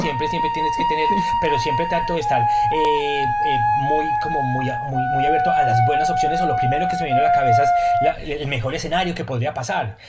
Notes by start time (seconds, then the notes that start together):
0.00 A#5
2.19 G#5
2.72 A#5
2.99 G#5
4.90 F#5
7.07 F5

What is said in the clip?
siempre, siempre tienes que tener, pero siempre trato de estar muy, como muy, muy, muy abierto a las buenas opciones o lo primero que se me viene a la cabeza es el mejor escenario que podría pasar.